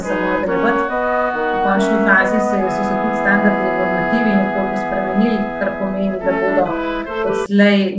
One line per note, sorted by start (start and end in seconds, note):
0.00 0.43 G#3
0.00 0.44 D#4
0.00 0.46 G#4
0.00 0.46 B4
0.44 0.88 A#3
0.44 0.87 C#4
0.44 2.57 F#4
0.44 0.89 C#5
0.88 1.31 B3
0.88 1.72 B3
0.88 1.31 D#5
1.33 1.73 D#3
1.33 1.75 F#5
1.72 2.15 A#3
1.72 2.15 C#4
1.72 2.18 E5
2.15 6.19 B3
2.15 2.58 B3
2.15 2.59 D#5
2.57 6.21 E3
2.57 6.18 G#4
2.57 7.46 E5
6.19 6.62 A3
6.19 6.42 C#4
6.19 6.62 A4
6.43 6.64 D4
6.62 7.05 G#3
6.62 7.07 E4
6.62 7.05 B4
7.05 7.46 A3
7.05 7.26 A4
7.05 7.25 C5
7.25 7.46 G4
7.25 7.46 B4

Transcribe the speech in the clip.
samo nadaljevati. V končni fazi se, so se tudi standardi in normativi nekoliko spremenili, kar pomeni, da bodo uh, odslej